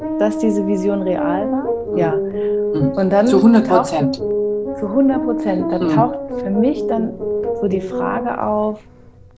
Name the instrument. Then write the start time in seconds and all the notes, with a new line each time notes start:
tuba
0.00 D#4
1.15 D4
1.38 C4
1.64 A#3
1.85 G#3
2.08 G3
2.32 G#3
2.78 C#4
3.26 C4
3.71 C#4
4.18 G#3
4.64 C#4
5.12 D#4
5.59 E4
5.83 D#4
6.06 C#4
6.29 B3
6.53 A#3
6.73 G#3
6.95 F#3
7.19 G#3
7.44 A#3
7.70 F#3
7.90 B3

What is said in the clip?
dass diese Vision real war. Mhm. Ja. Mhm. Und dann zu 100 Prozent. Zu 100 Prozent. Da mhm. taucht für mich dann so die Frage auf,